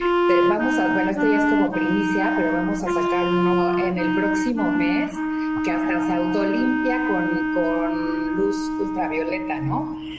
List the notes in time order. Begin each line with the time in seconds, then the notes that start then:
0.00 F4
0.57 D#4
1.14 D4
1.69 D#4
2.83 F4
3.94 D#4
4.53 D4
5.11 D#4